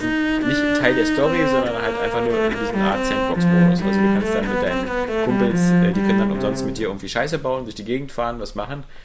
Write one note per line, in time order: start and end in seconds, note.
0.00 0.41 D#4
0.41 0.84 D4
0.84 1.24 D#4
1.24 1.66 C4
1.67 2.30 A#3
2.30 2.51 A3
2.53 2.73 A#3
2.73 2.92 G3
2.92 3.35 C4
3.35 3.78 F3
3.81 4.21 G3
4.21 4.42 A3
4.46 4.67 B3
4.67 4.87 C4
4.87 5.08 B3
5.08 5.29 A3
5.29 5.50 G3
5.52 5.93 F3
5.93 6.33 G3
6.33 6.76 C3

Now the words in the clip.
sind nicht Teil der Story, sondern halt einfach nur in diesem Art Sandbox-Modus. Also du kannst dann mit deinen Kumpels, äh, die können dann umsonst mit dir irgendwie Scheiße bauen, durch die Gegend fahren, was machen.